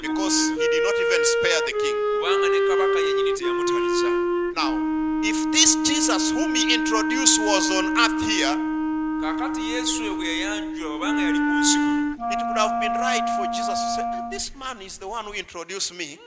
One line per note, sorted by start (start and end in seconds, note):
0.00 0.56 D#4
0.56 1.69 A#4
1.70 2.25 G#4
2.25 3.38 G4
3.40 4.53 F4
4.56 11.02 D#4
11.02 12.15 D4
12.17 14.43 A#3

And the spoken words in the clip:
because he did not even spare the king. kubanga ne kabaka yennyini teyamutaliza Now, if this Jesus whom he introduced was on earth here, kaakati yesu oyo bwe yayanjulwa babanga yali ku nsi kuno it could have been right for Jesus to say, "Eh, This man is the one who introduced me.